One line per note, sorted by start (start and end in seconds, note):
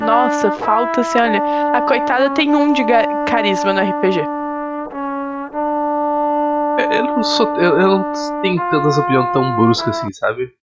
0.00 0.58 D4
0.63 1.24 E4
1.24 2.15 D4
2.15 2.45 C#4
2.45 4.90 D4
4.91 5.52 C#4
5.52 8.56 D4
8.56 9.77 F4
9.77 10.08 E4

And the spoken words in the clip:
Nossa, falta assim, olha. A coitada tem um de carisma no RPG. Eu não sou. Eu, eu não tenho tanta opinião tão brusca assim, sabe?